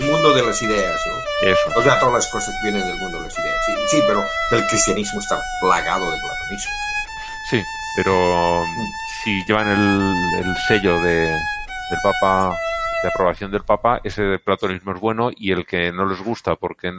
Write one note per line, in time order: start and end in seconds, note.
0.00 0.40 D5
0.42 1.25 E5
1.25 1.67 D5
1.70 2.07 E5
2.07 3.32 F#5
3.35 3.75 E5
3.75 4.14 D5
4.14 4.98 E5
5.02 6.64 F#5
6.64 7.06 G#5
7.06 9.56 A5
9.59 9.99 G#5
9.99 10.40 A5
10.41 10.83 F#5
10.83 11.67 G#5
11.67 12.50 F#5
12.50 13.33 E5